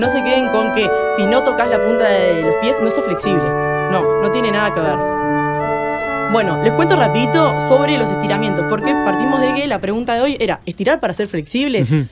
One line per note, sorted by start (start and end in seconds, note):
0.00 0.83 B3
0.00 0.40 D4
0.00 0.38 B4
0.00 0.81 G5
0.38 0.81 E4
0.38 0.78 C#5
0.81 1.63 A3
0.81 1.21 F#4
0.81 2.40 D5
0.81 1.61 F#5
1.25 1.62 D4
1.62 2.44 G#3
1.62 2.41 B4
1.62 3.22 E5
2.40 3.22 A3
2.40 2.80 A4
2.40 3.20 C#5
2.80 3.20 G4
3.20 3.99 D3
3.20 4.00 F#4
3.20 9.60 A4
3.20 4.01 D5
3.99 4.79 A3
3.99 4.80 E4
3.99 4.81 C#5
4.81 5.22 F#3
4.81 6.01 D4
4.81 5.60 D5
5.22 5.62 D3
5.60 6.43 A3
5.60 6.38 E5
6.04 6.39 C#4
6.38 8.80 D3
6.38 8.79 D4
6.38 8.78 F#5
8.79 9.60 D4
8.79 9.62 F#4
8.79 9.60 A5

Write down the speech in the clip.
No se queden con que si no tocas la punta de los pies, no sos flexible. No, no tiene nada que ver. Bueno, les cuento rapidito sobre los estiramientos, porque partimos de que la pregunta de hoy era, ¿estirar para ser flexible?